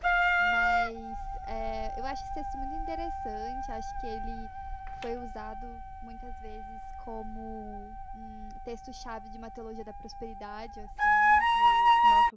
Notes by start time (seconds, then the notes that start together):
0.02 F5
0.89 G5
10.98 G#5
11.40 A#5